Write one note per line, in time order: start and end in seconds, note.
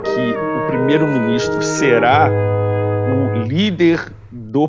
0.00 0.37 G3
0.00 1.92 D#4
0.00 1.05 A#4
0.00 0.35 D#5
0.35 0.70 D#3
0.35 0.70 C#5
0.70 1.40 G#3
0.70 1.38 B4
1.08 1.75 G#4
1.38 2.10 D#3
1.38 2.08 A#4
1.75 2.10 G4
1.92 2.09 C#4
2.09 3.49 G#2
2.09 3.50 B3
2.09 3.50 D#4
2.09 3.49 G#4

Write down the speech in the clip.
que o primeiro-ministro será o líder do